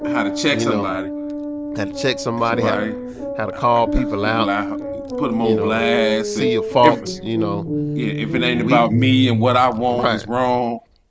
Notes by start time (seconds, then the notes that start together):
0.00 D4
1.91 C#4
2.51 B3
3.18 C#4
3.83 D4
4.80 C#4
5.09 B3
5.42 A3
5.76 G#3
6.39 A3
6.71 C#4
7.04 F#3
7.33 E3
7.67 D3
8.26 E3
8.91 A2